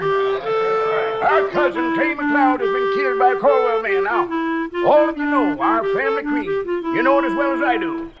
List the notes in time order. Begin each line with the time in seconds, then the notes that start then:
0.00 G4
0.42 A4
1.28 G4
1.51 F4
1.72 E4
2.17 D4
2.58 G4
3.43 A4
3.85 G4
4.09 F4
4.27 E4
4.70 F4
4.92 E4
5.14 D4
5.57 E4
5.80 G4
6.01 A4
6.21 D4
6.44 G4
6.64 F4
6.81 E4